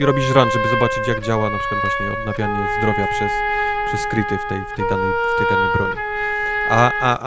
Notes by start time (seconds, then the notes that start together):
0.00 C5
1.21 C#5
2.39 G#4
4.78 A#4
5.95 G#4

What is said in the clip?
i robisz run, żeby zobaczyć jak działa na przykład właśnie odnawianie zdrowia przez, przez kryty w tej, w tej, danej, w tej danej broni. A, a,